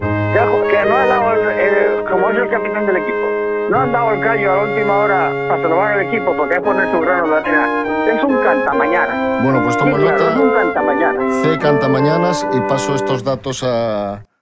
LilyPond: <<
  \new Staff \with { instrumentName = "trumpet" } { \time 4/4 \tempo 4 = 145 c''4. cis''8 dis''4 c''4~ | c''4 ais'4 c''2~ | c''4 f''2.~ | f''1 |
gis''4 f''8 fis''8 gis''4 g''4 | gis''4 g''2 f''4 | e''4 f''4 d''4 e''4 | d''4 c''4 b'2 | }
  \new Staff \with { instrumentName = "horn" } { \time 4/4 gis'2 ais'4 gis'4~ | gis'4 ais'4 gis'2~ | gis'1~ | gis'1~ |
gis'2 ais'2 | c''4 cis''4 c''4 ais'4~ | ais'4 a'4 g'2 | a'2 g'2 | }
  \new Staff \with { instrumentName = "trombone" } { \time 4/4 dis'1~ | dis'1~ | dis'4 cis'2.~ | cis'1 |
dis'4 cis'8 dis'8 f'4 dis'4 | c'4 f'4 e'4 f'4 | g'4 c'4 d'4 c'4 | a4 d'2. | }
  \new Staff \with { instrumentName = "tuba" } { \time 4/4 gis,4 gis4 g4 gis4~ | gis4 g4 gis2~ | gis4 cis2.~ | cis2. cis'4 |
c'4 cis'4 d'4 dis'4 | gis4 ais4 c'4 d'4 | g4 a4 b4 c'4 | fis2 g2 | }
>>